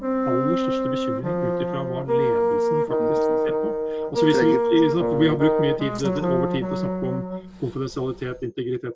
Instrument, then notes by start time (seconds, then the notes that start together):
bassoon
0.00 C4
1.22 F3
2.06 A#3
2.87 D#3
4.13 A#3
4.97 A#2
5.38 D#3
5.78 G#3
6.03 F#3
6.19 F3
6.60 F#3